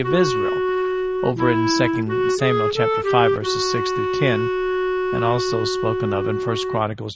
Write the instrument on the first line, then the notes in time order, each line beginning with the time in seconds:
clarinet
0.02 F#4
1.36 E4
2.06 F#4
2.38 G#4
2.74 A4
3.03 G4
3.40 F#4